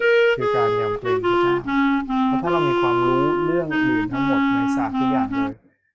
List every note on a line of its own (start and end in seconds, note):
0.00 0.38 A#4
0.38 0.99 G#4
1.02 1.20 F#4
1.20 1.61 F4
1.64 2.05 C#4
2.05 2.43 C4
2.43 3.65 F4
3.67 4.08 D#4
4.09 4.90 C#4
4.90 5.28 C4
5.28 5.48 C#4